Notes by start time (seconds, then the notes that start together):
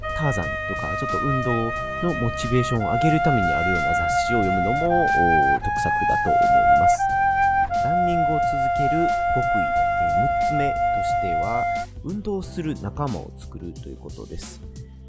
0.01 D#5
2.79 F5
4.88 G5
5.61 G#5
6.26 F5
6.97 G5
7.69 F5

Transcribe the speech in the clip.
ターザンとか、ちょっと運動のモチベーションを上げるためにあるような雑誌を読むのも得策だと思います。ランニングを続ける極意、え、6つ目としては、運動する仲間を作るということです。